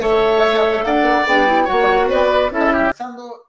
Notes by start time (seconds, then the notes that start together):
0.00 A3 A4 C#5 E5
0.84 D4 D5 F#5
1.25 B3 D4 G5
1.46 E4
1.64 F#4 C#5 F#5
1.72 A#3
2.09 B3 B4 D5
2.50 C#4 E4 A4 E5
2.73 G4